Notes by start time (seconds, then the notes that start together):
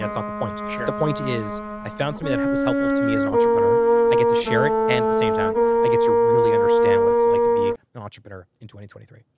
0.00 G#3
2.21 C#4
3.31 A#3
4.44 A3
5.53 A#3